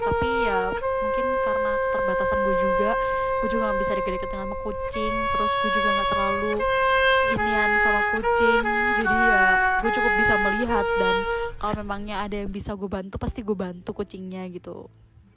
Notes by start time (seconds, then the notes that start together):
0.00 A#4
0.81 C5
4.92 C#5
6.58 C5
7.37 G#4
8.22 A#4
8.63 G#4
9.04 F#4
9.83 G#4
10.68 A#4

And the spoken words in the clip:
Tapi ya mungkin karena keterbatasan gue juga gue juga gak bisa deket-deket dengan kucing terus gue juga nggak terlalu inian sama kucing. Jadi ya gue cukup bisa melihat dan kalau memangnya ada yang bisa gue bantu pasti gue bantu kucingnya gitu.